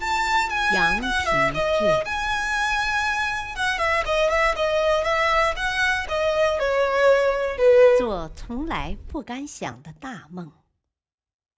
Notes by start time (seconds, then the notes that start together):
0.00 A5
0.49 G#5
1.02 F#5
1.25 E5
1.54 D#5
2.05 G#5
3.55 F#5
3.78 E5
4.05 D#5
4.30 E5
4.55 D#5
5.04 E5
5.56 F#5
6.08 D#5
6.59 C#5
7.57 B4